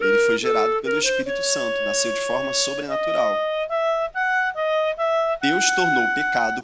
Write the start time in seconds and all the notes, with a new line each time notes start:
0.00 A#4
0.42 A4
0.84 A#4
1.04 C5
1.25 C#5
2.88 D#5
3.68 E5
4.13 F#5
4.54 D#5
4.97 E5
5.40 F#5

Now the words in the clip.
ele foi gerado pelo Espírito Santo, nasceu de forma sobrenatural. Deus tornou pecado